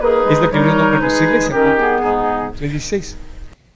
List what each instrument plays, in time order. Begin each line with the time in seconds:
0.00 bassoon A#3, oboe D#4, clarinet G#4, flute B4
0.24 bassoon G#3
0.51 bassoon G3, clarinet D#4, oboe A#4, flute C#5
1.00 bassoon G#3, oboe G#4, flute B4
1.51 bassoon D#3, clarinet C#4, oboe G4, flute A#4
1.77 clarinet B3, flute G#4
2.02 bassoon G#2, oboe D#4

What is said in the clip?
es la que le dio nombre a nuestra iglesia, 3.16.